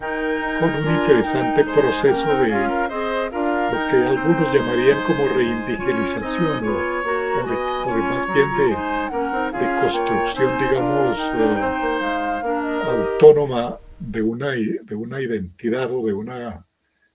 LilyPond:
<<
  \new Staff \with { instrumentName = "flute" } { \time 4/4 \tempo 4 = 145 g''2 gis''4 g''4 | gis''4 g''4 f''4 dis''4 | f''4 g''2 gis''4~ | gis''1~ |
gis''4 ais''4 gis''2 | ais''4 gis''4 fis''4 f''4 | g''4 gis''4 f''4 g''4~ | g''4 f''4. dis''4. | }
  \new Staff \with { instrumentName = "oboe" } { \time 4/4 ais'1 | c''4 ais'4 gis'8 ais'8 c''4 | ais'2 c''2~ | c''2 cis''4 dis''4 |
cis''2 dis''4 cis''4~ | cis''4 c''4 ais'4 gis'4 | cis''4 c''4 ais'2 | c''2 ais'2 | }
  \new Staff \with { instrumentName = "clarinet" } { \time 4/4 dis'2 f'4 dis'4~ | dis'4 cis'8 dis'8 f'4 gis'4 | f'4 dis'2.~ | dis'2 f'4 dis'4 |
f'4 fis'2 f'4 | fis'8 f'8 dis'4 cis'8 dis'8 f'4~ | f'4 dis'4 f'4 dis'4~ | dis'2 d'4 g'4 | }
  \new Staff \with { instrumentName = "bassoon" } { \time 4/4 dis4 dis'4 d'4 dis'4 | gis4 ais8 c'8 cis'4 c'4 | d'4 dis'4 c'4 gis4~ | gis2 cis'4 c'4 |
b4 ais4 b4 cis'4 | fis4 gis4 ais8 c'8 cis'4 | ais4 c'4 d'4 dis'8 d'8 | c'8 ais8 gis4 ais4 dis4 | }
>>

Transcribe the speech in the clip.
con un interesante proceso de lo que algunos llamarían como reindigenización o, o, de, o de, más bien de, de construcción, digamos, uh, autónoma de una, de una identidad o de una